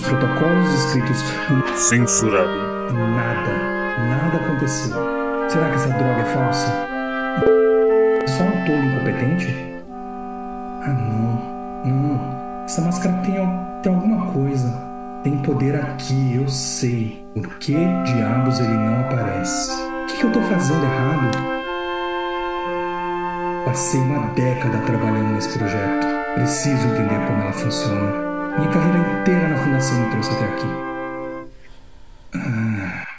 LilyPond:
<<
  \new Staff \with { instrumentName = "flute" } { \time 4/4 \tempo 4 = 61 c''4. d''8 dis''4 c''4~ | c''4 d''4 f''4 e''4~ | e''4 d''2.~ | d''1~ |
d''2 e''4. f''8 | g''2 a''2~ | a''2 f''4 e''4 | d''4 b'4 c''2 | }
  \new Staff \with { instrumentName = "oboe" } { \time 4/4 g'4 gis'4 ais'4 gis'4~ | gis'4 f'8 g'8 gis'8 g'4. | a'2 g'2~ | g'1~ |
g'1 | c''1~ | c''4 a'2.~ | a'4 g'2. | }
  \new Staff \with { instrumentName = "clarinet" } { \time 4/4 dis'4. f'8 g'4 f'4 | dis'4 cis'4 d'4 c'4~ | c'2 b2~ | b1~ |
b2 c'4. d'8 | e'8 f'8 g'8 e'8 f'2~ | f'4 e'4 d'4 cis'4 | d'2 e'2 | }
  \new Staff \with { instrumentName = "bassoon" } { \time 4/4 c'8 ais8 gis4 g4 f8 g8 | gis4 ais4 b4 c'4 | a4 f4 g2~ | g1~ |
g2 c'2~ | c'8 d'8 e'8 c'8 f'4 f4~ | f4 cis'4 d'4 a8 g8 | f4 g4 c2 | }
>>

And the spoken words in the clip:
protocolos escritos no. Censurado. E nada, nada aconteceu. Será que essa droga é falsa? É só um tolo incompetente? Ah, não, não. Essa máscara tem, tem alguma coisa. Tem poder aqui, eu sei. Por que diabos ele não aparece? O que, que eu estou fazendo errado? Passei uma década trabalhando nesse projeto. Preciso entender como ela funciona. Minha carreira inteira na fundação me trouxe até aqui. Ah,